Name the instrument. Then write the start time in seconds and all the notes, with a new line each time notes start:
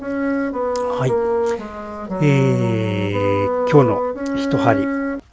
bassoon
0.00 C#4
0.52 B3
1.07 A#3
1.57 G#3
2.08 F#3
3.11 B3
4.14 C#4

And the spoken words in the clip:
はい。えー、今日の一針、